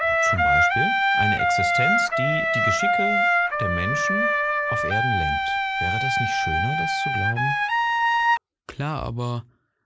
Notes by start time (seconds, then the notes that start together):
0.00 E5
0.37 F5
0.70 G5
1.38 F5
2.11 E5
2.79 F5
3.50 D5
4.90 G5
7.35 G#5
7.69 A#5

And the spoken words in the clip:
Zum Beispiel eine Existenz, die die Geschicke der Menschen auf Erden lenkt. Wäre das nicht schöner, das zu glauben? Klar, aber